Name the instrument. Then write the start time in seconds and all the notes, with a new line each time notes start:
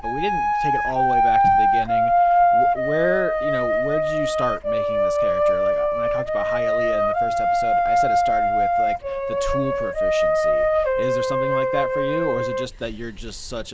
flute
0.00 G#5
0.93 G5
1.87 F5
2.74 D#5
4.62 D5
6.24 D#5
7.13 F5
9.01 C#5
9.93 D#5
10.85 C5